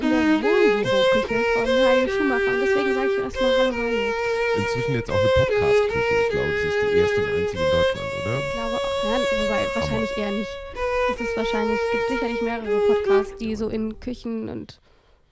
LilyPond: \new Staff \with { instrumentName = "violin" } { \time 4/4 \tempo 4 = 145 dis'4 gis'4 c''4 ais'4 | c''4 g'2. | c''4 ais'2.~ | ais'16 c''4 gis'4 ais'4 gis'8.~ |
gis'2~ gis'16 c''4 cis''8.~ | cis''1~ | cis''2 b'4 ais'4~ | ais'2~ ais'8 gis'4 g'8 | }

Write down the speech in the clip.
In der Wohnbüroküche von Hajo Schumacher. Und deswegen sage ich erstmal Hallo Hajo. Inzwischen jetzt auch eine Podcast-Küche. Ich glaube, das ist die erste und einzige in Deutschland, oder? Ich glaube auch. Ja, wobei, Hammer. wahrscheinlich eher nicht. Es ist wahrscheinlich, gibt sicherlich mehrere Podcasts, die ja, so in Küchen und